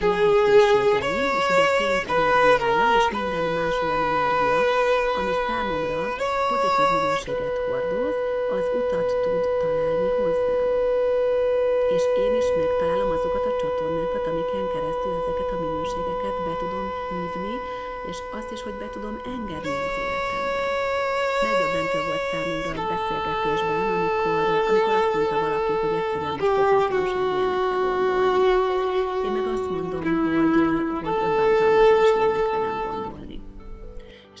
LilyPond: \new Staff \with { instrumentName = "violin" } { \time 4/4 \tempo 4 = 58 gis'4 cis''4 b'8 ais'8 b'4~ | b'2 cis''4 b'4~ | b'1~ | b'1~ |
b'2. cis''4~ | cis''2 a'2~ | a'4. g'8 fis'2~ | fis'4 e'4 a'2 | }